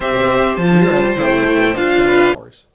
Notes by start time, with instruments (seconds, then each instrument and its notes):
0.00 cello C4, viola G4, violin C5 E5
0.56 cello F3, viola F4, violin A5
0.88 cello G3
1.16 cello A3, viola E4, violin G5
1.75 cello D4, viola F4, violin F5
2.05 violin B4